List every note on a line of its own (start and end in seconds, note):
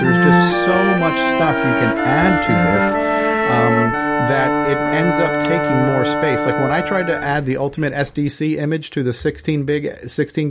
0.00 0.48 F3
0.00 0.98 F4
0.00 0.51 A4
0.00 0.50 A5
0.50 0.97 A#3
0.50 0.99 D5
0.50 1.95 G5
0.97 1.46 C4
0.97 2.42 E4
0.97 1.47 C5
1.47 1.97 C#4
1.47 1.96 A#4
1.96 2.45 D4
1.96 7.28 A4
1.96 2.93 F5
2.42 2.70 F3
2.42 3.38 D4
2.70 2.92 G3
2.92 3.89 A3
2.92 3.90 E5
3.41 3.89 C#4
3.90 7.29 D3
3.90 7.29 D4
3.90 7.31 F#5